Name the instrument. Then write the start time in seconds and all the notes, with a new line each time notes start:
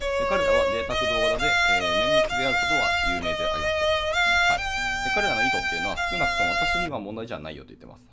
violin
0.00 C#5
0.90 D#5
1.39 F5
1.80 D#5
2.29 F5
3.22 D#5
4.13 F5
4.57 G5
5.96 F5